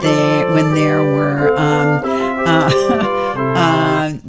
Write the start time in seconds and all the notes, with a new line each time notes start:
0.00 F3 A4 C5 D5
0.69 G3 G4 B4
1.37 A3 C4 A4 F5
1.68 B3 D4
2.01 C4 E4 G4 E5
2.20 F4
2.37 G4 C5
2.69 G3 D5
3.01 F4 B4
3.34 C3 E4 A4 C5
3.70 G4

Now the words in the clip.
they when there were um, uh, uh,